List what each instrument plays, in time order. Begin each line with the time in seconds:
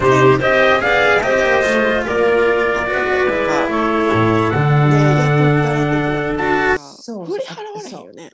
0.00 double bass C3, cello D#4, clarinet G4, trumpet C5
0.39 double bass C4, cello G4, clarinet C5, trumpet D#5
0.79 double bass B3, cello G#4, clarinet D5, trumpet F5
1.22 double bass C4, cello G4, clarinet C5, trumpet D#5
1.43 double bass A#3
1.62 double bass A3, cello F4
2.04 double bass A#3, clarinet A#4, trumpet D5
2.86 double bass B3, cello F#4, clarinet B4
3.27 double bass G#3, cello E4
3.69 double bass A3, clarinet A4, trumpet C#5
4.12 double bass A2
4.50 double bass D3, cello D4, trumpet F#5
6.36 double bass D4, cello F#4, trumpet A5